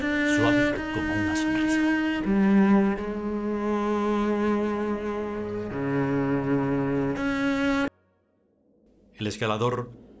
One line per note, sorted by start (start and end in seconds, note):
0.00 0.73 D4
0.76 2.22 D#4
2.24 2.96 G3
2.96 5.70 G#3
5.70 7.16 C#3
7.16 7.88 C#4